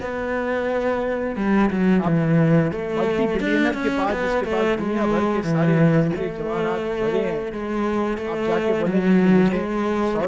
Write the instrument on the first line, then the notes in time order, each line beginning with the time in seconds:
cello
0.00 B3
1.36 G3
1.70 F#3
2.05 E3
2.71 A3
3.40 D4
3.73 C#4
4.11 B3
4.44 A3
4.78 G#3
5.43 E3
6.15 A3
7.52 G#3
8.17 A3
8.85 F#3
9.52 G#3